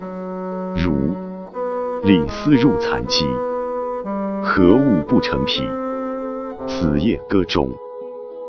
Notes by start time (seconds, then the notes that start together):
0.00 F#3
1.52 B3
2.01 A#3
2.26 G#3
2.52 A#3
3.04 B3
4.03 G3
4.55 D4
5.06 B3
5.53 C4
6.57 C3